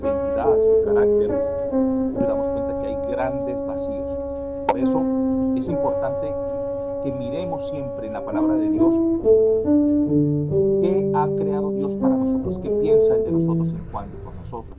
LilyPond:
\new Staff \with { instrumentName = "tuba" } { \time 4/4 \tempo 4 = 140 cis'4 a4 gis4 cis'4 | c'4 cis'2.~ | cis'2.~ cis'16 c'8.~ | c'4~ c'16 cis'2~ cis'8.~ |
cis'2.~ cis'8 dis'8~ | dis'8 e'4 a4 d'4 d8~ | d8 g2.~ g8 | c'4 fis8 gis8 a4 e4 | }